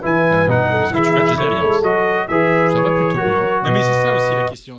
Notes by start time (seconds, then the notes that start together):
0.00 E3 E4 B4 G#5
0.47 B2 D#4 F#5
0.70 A4
0.90 E3 E4 G#4 E5
1.36 A3 A4 C#5
1.60 G#3
1.82 F#3 F#4 D#5
2.27 E3 G#4 B4 E5
2.76 C#5
3.16 F#4 A#4
3.22 F#3
3.63 B2 B4 D#5